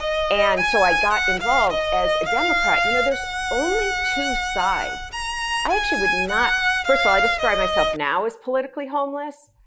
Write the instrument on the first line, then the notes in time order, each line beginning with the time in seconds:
violin
0.00 D#5
0.57 G#5
1.10 F#5
1.40 F5
1.70 D#5
2.25 F5
3.10 F#5
5.11 A#5
5.70 G#5
6.29 F#5
6.84 F5
7.38 D#5